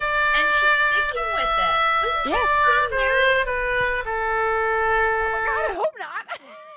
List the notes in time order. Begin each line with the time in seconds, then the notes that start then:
0.00 D5
1.15 E5
2.31 D5
2.90 C5
3.46 B4
4.05 A4